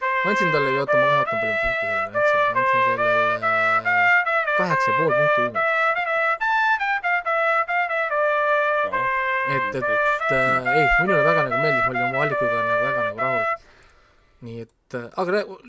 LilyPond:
\new Staff \with { instrumentName = "trumpet" } { \time 4/4 \tempo 4 = 141 c''2 d''4 e''4~ | e''4 d''4 c''4 d''4 | e''4 f''4 e''8 d''8 c''4 | d''4 e''4 f''16 e''8. a''4 |
g''8 f''8 e''4 f''8 e''8 d''4~ | d''4 c''2 d''4 | e''4 f''4 d''4 e''4 | f''8 e''8 d''2 e''4 | }